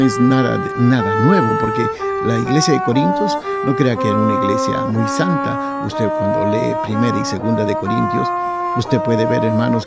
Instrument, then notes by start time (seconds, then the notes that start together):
trombone
0.00 G4
0.97 A4
1.99 G4
2.46 F#4
2.92 D4
3.42 G4
3.94 C4
4.93 C#4
5.91 D#4
6.90 C#4
7.40 D#4
7.84 F4
8.86 D#4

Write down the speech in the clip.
es nada, nada nuevo, porque la iglesia de Corintios no crea que era una iglesia muy santa. Usted cuando lee primera y segunda de Corintios, usted puede ver, hermanos,